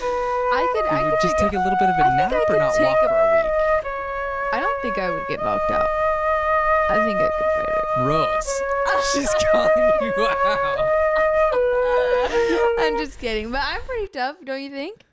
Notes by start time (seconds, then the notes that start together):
0.00 B4
0.74 D#5
1.52 F#5
2.29 D#5
3.06 E5
3.42 D#5
3.83 C#5
5.36 D#5
8.44 C#5
9.23 D#5
9.99 C#5
10.76 D#5
11.51 B4
12.30 A#4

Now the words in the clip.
I could I could just take, take, a, little bit of a I nap or not walk a- for a week. I don't think I would get knocked out. I think I could fight her. Rose. She's calling you out. I'm just kidding, but I'm pretty tough, don't you think?